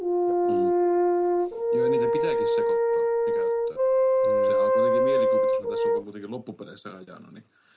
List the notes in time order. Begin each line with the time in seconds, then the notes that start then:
0.00 F4
1.51 A#4
3.75 C5
5.63 A#4